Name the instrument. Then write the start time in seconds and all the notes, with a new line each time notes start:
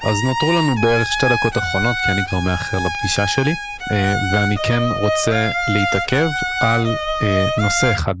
violin
0.00 A#5
0.76 G#5
1.52 F#5
2.27 G#5
3.80 F#5
4.55 D#5
5.31 F5
6.09 F#5
6.84 D#5
7.59 F5